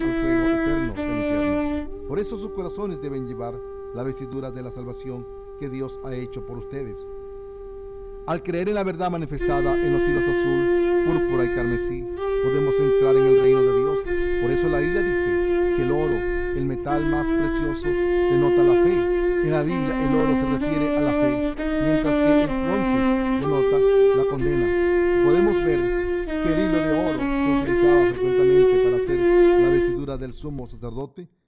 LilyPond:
\new Staff \with { instrumentName = "viola" } { \time 4/4 \tempo 4 = 64 e'4 d'4 g'2~ | g'1~ | g'2 f'2~ | f'4 g'2 f'4~ |
f'2 e'4 f'4~ | f'4 c'4 d'4 dis'8 d'8 | c'4 g'4 f'2 | dis'4 cis'8 f'8 fis'4 f'4 | }